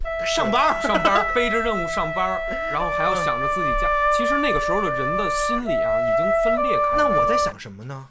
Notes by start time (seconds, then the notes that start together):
0.03 E5
2.79 D5
5.65 E5
6.56 D5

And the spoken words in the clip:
上班。上班 背着任务上班，然后还要嗯想着自己家。其实那个时候的人的心理啊，已经分裂开了。那我在想什么呢？